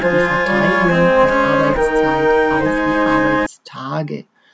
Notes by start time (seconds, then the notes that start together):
0.00 F3 F4 C5 G#5
0.45 G3 C#5
0.88 G#3 C4 C5
1.28 C#4
1.74 D#3 D#4 A#4 G5
2.59 G#3 C5 G#5